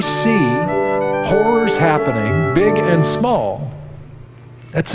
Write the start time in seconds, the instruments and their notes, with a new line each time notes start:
0.00 tuba D3, trombone D4, horn F#4, trumpet D5
0.64 tuba G3, horn B4, trumpet E5
1.00 trumpet F#5
1.13 trumpet G5
1.29 tuba A3, horn A4, trumpet F#5
1.62 tuba G3
1.96 tuba A3, trombone C#4, trumpet E5
2.25 tuba G2, horn G4
2.56 tuba D3, trombone A3, horn F#4, trumpet D5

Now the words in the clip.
see horrors happening, big and small, that's